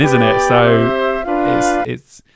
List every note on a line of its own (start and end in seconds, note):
0.00 0.62 B3
0.00 1.23 G4
0.00 0.61 D5
0.00 0.62 G5
0.62 1.23 C4
0.62 1.24 C5
0.62 1.24 E5
1.23 1.85 D4
1.23 1.84 F4
1.23 1.85 B4
1.23 1.85 F5